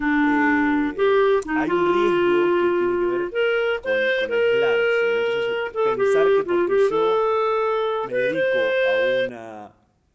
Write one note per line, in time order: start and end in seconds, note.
0.00 0.94 D4
0.95 1.43 G4
1.44 1.66 D#4
1.66 3.32 F4
3.32 3.79 A#4
3.83 4.29 C5
4.29 5.71 A#4
5.74 5.97 A4
5.97 6.44 G4
6.45 6.68 F4
6.68 6.89 G4
6.89 8.08 A4
8.11 8.34 B4
8.34 9.29 C5